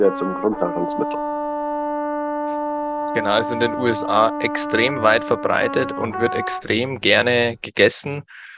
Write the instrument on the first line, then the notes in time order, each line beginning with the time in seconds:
trombone
0.00 C#4
0.54 D4
5.58 C#4
6.12 F#4